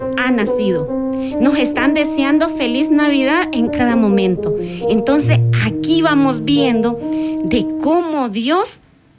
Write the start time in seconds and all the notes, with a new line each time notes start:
0.00 C4
0.46 B3
0.87 C4
1.31 D4
1.77 D#4
3.66 D4
3.90 C4
4.09 A#3
4.36 G#3
4.57 F3
4.81 A#3
5.21 A#2
5.65 D#3
6.56 A#3
7.00 D#4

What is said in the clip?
ha nacido. Nos están deseando feliz Navidad en cada momento. Entonces aquí vamos viendo de cómo Dios